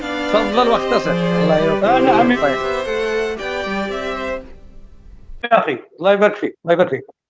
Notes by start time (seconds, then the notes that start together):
0.00 B3 D4 D5 F5
0.52 C4 G4 D#5
0.78 C5
1.04 F3 G#4 D5
1.56 G3 G4 B4
1.81 C3 E4 G4 C5
2.32 C4 G4 C5 E5
2.60 B3
2.84 A3 A4 F#5
3.35 B3 G4 D5 G5
3.65 G3
3.88 C4 E5
4.15 C5